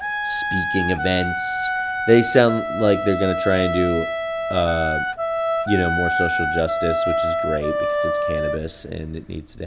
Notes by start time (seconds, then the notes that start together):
0.00 G#5
0.97 F#5
2.45 E5
4.65 F#5
5.16 E5
5.65 F#5
6.65 E5
7.60 D5